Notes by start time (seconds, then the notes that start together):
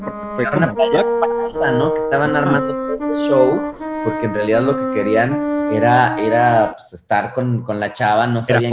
0.00 G#3
0.74 A#3
1.53 D#3
2.22 C4
2.98 D4
3.79 D#4
4.51 C4
5.28 D4
6.03 D#4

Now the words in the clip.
Porque fue como... Una playa falsa, ¿no? Que estaban armando todo este show, porque en realidad lo que querían era, era pues, estar con, la chava, no sabían...